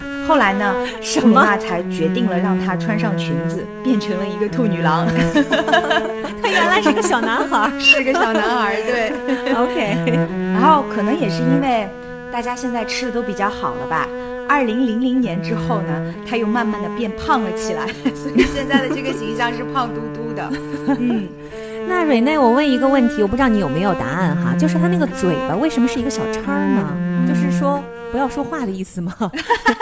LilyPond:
\new Staff \with { instrumentName = "cello" } { \time 4/4 \tempo 4 = 67 cis'8 b8 a4 fis4 e4 | gis4 e4 a4 gis4 | cis'4 a4 b4 e8 fis8 | gis8 e8 b2.~ |
b4 e4 gis4 a4 | d1 | a4 d'4 c'4 f4 | c'8 ais8 a8 g8 f4 ais4 | }